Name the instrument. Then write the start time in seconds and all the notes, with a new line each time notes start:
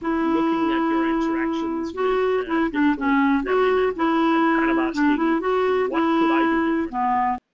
clarinet
0.01 E4
1.94 F#4
2.46 E4
2.71 D4
2.97 C#4
3.43 F#4
3.95 E4
4.93 D4
5.16 E4
5.40 F#4
5.90 E4
6.89 B3